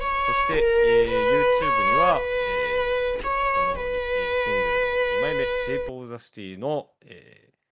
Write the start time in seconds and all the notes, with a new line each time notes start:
0.00 C#5
0.56 A#4
1.08 B4
1.61 C#5
2.12 B4
3.23 C#5
3.75 B4